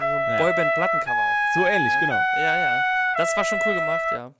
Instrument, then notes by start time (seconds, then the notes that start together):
trumpet
0.00 E5
1.06 G#5
2.10 F#5
3.15 E5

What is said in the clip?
Boyband-Plattencover auch. So ähnlich, genau. Ja, ja. Das war schon cool gemacht, ja.